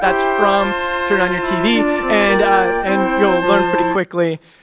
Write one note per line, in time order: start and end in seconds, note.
0.00 0.57 E4
0.00 0.58 G4
0.00 1.71 C5
0.00 0.57 G5
0.57 1.41 F4
0.57 2.85 F4
0.57 2.26 A5
1.41 1.70 E4
1.71 2.00 D4
1.71 2.85 D5
2.01 2.26 C4
2.26 2.83 A#3
2.26 3.40 G5
2.85 3.41 C4
2.85 3.42 E4
2.85 3.96 C5
3.40 3.96 F3
3.40 3.69 F4
3.40 3.96 A5
3.69 3.96 E4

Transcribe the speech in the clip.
that's from, turn on your TV, and uh, and you'll learn pretty quickly